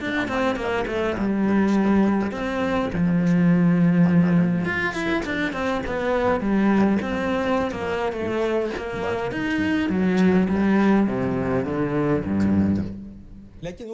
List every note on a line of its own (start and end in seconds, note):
0.00 0.28 D4
0.28 0.56 C4
0.56 0.85 A#3
0.87 1.16 A3
1.17 2.31 G3
2.31 2.89 C4
2.93 4.65 F3
4.65 4.93 F4
4.93 5.22 E4
5.25 5.52 D4
5.52 5.81 C4
5.86 6.40 B3
6.40 6.98 G3
7.01 7.71 C4
7.71 8.12 A#3
8.12 8.70 A3
8.77 9.31 A#3
9.31 9.89 D#4
9.89 10.47 F#3
10.48 11.07 G3
11.07 11.65 C3
11.65 12.23 D3
12.24 12.82 G2